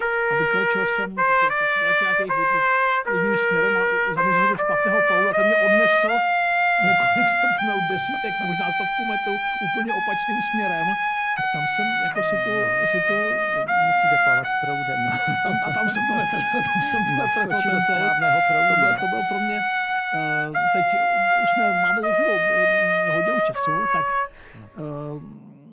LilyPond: \new Staff \with { instrumentName = "trumpet" } { \time 4/4 \tempo 4 = 79 ais'4. c''8 d''4 c''4 | ais'4. c''8 d''4 dis''4 | f''2 g''2~ | g''4 gis''2 fis''4 |
dis''2 f''4 fis''4~ | fis''4 gis''2 fis''4 | f''4 fis''2 f''4~ | f''4 dis''2 cis''4 | }